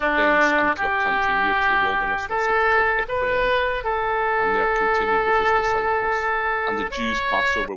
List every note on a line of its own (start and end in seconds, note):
0.00 0.76 D4
0.76 2.29 G4
2.29 3.06 A4
3.08 3.84 B4
3.84 6.90 A4
6.90 7.67 C#5